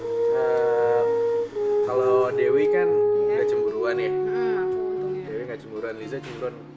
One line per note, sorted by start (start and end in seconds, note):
0.00 1.50 A#4
1.52 1.90 G#4
1.90 2.27 G4
2.27 3.76 G#4
3.76 5.26 F#4